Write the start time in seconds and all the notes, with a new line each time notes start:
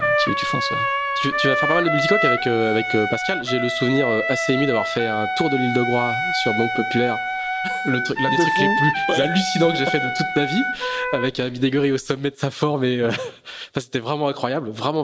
0.00 D5
0.26 C#5
1.31 D5
1.84 E5
2.37 F#5
3.46 E5
4.98 F#5
8.15 A5
8.93 G5
9.21 F#5
10.79 B4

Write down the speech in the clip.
tu, tu fonces. Tu, tu vas faire pas mal de multicoques avec euh, avec euh, Pascal. J'ai le souvenir euh, assez ému d'avoir fait un tour de l'île de Groix sur Banque Populaire. Le truc, l'un des De trucs les plus Ouais. hallucinants que j'ai fait de toute ma vie, avec un Bidégory au sommet de sa forme et, euh, enfin, c'était vraiment incroyable, vraiment,